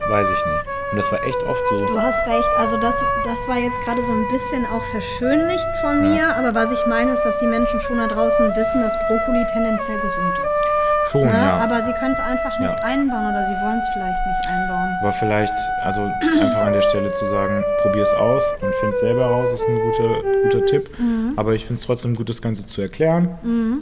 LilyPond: \new Staff \with { instrumentName = "flute" } { \time 4/4 \tempo 4 = 92 d''4 cis''4 b'4 e''8 d''8 | cis''4 b'2. | e''2 d''2 | cis''8 d''8 e''2 cis''4 |
d''4 e''2. | fis''1~ | fis''4 e''8 d''8 cis''4 d''4~ | d''8 c''8 b'4 a'4 g'4 | }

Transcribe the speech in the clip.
Weiß ich nicht. Und das war echt oft so. Du hast recht. Also das, das war jetzt gerade so ein bisschen auch verschönlicht von Ja. mir. Aber was ich meine, ist, dass die Menschen schon da draußen wissen, dass Brokkoli tendenziell gesund ist. Schon, Ne? ja. Aber sie können es einfach nicht Ja. einbauen oder sie wollen es vielleicht nicht einbauen. Aber vielleicht, also einfach an der Stelle zu sagen, probier es aus und find es selber raus, ist ein guter, guter Tipp. Mhm. Aber ich finde es trotzdem gut, das Ganze zu erklären.